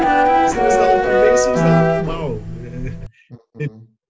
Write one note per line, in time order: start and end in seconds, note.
0.00 0.52 B3
0.00 0.26 D4
0.00 0.51 B4
0.00 0.53 G5
0.26 0.52 E4
0.53 1.04 A#3
0.53 1.54 F#4
0.53 1.01 C#5
0.53 1.05 F#5
1.01 2.03 B4
1.01 1.54 D#5
1.08 1.55 B3
1.54 2.07 E3
1.54 2.06 G4
1.54 2.05 E5